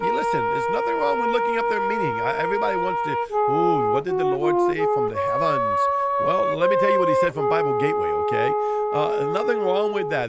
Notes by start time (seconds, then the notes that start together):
0.00 A#4
3.29 G#4
4.04 F#4
4.37 F4
4.74 G#4
5.12 C#5
6.58 C5
7.33 G#4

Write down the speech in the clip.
You listen, there's nothing wrong with looking up their meaning. I, everybody wants to, ooh, what did the Lord say from the heavens? Well, let me tell you what he said from Bible Gateway, okay? Uh, nothing wrong with that.